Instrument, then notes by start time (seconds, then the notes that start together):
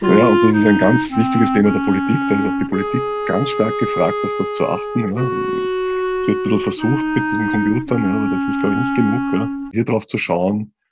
clarinet
0.01 F4
0.53 D#4
1.09 C4
1.61 C#4
2.70 G#4
5.14 F#4
6.76 D#4
7.85 C#4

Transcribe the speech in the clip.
Ja. ja, und das ist ein ganz wichtiges Thema der Politik. Da ist auch die Politik ganz stark gefragt, auf das zu achten. Ja. Es wird ein bisschen versucht mit diesen Computern, ja, aber das ist, glaube ich, nicht genug. Ja. Hier drauf zu schauen,